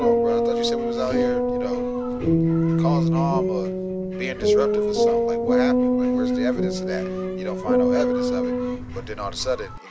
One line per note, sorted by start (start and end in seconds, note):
0.00 1.09 A#3
1.12 2.21 B3
2.23 3.30 E3
3.30 4.39 F#3
4.40 4.95 G#3
4.95 5.46 A#3
5.46 6.56 B3
6.56 7.65 F#3
7.67 8.76 B3